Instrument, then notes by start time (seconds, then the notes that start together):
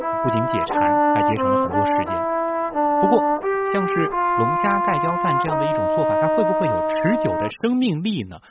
trombone
0.00 E4
0.72 D4
1.35 C4
1.71 D4
2.05 E4
2.72 D4
3.42 G4
4.10 F4
5.49 D#4